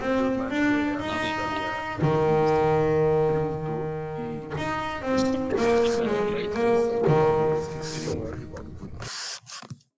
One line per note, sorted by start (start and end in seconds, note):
0.00 0.50 C4
0.50 0.99 D4
0.99 2.00 D#4
2.01 4.53 D#3
4.57 5.02 D#4
5.02 5.52 C4
5.57 6.05 A#3
6.05 6.54 G#3
6.54 7.05 A#3
7.07 8.07 D#3